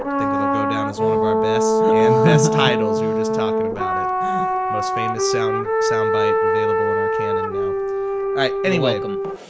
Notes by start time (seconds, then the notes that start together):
0.00 C#4
0.94 A3
3.78 F#4
5.16 G4
5.64 A4
7.50 G4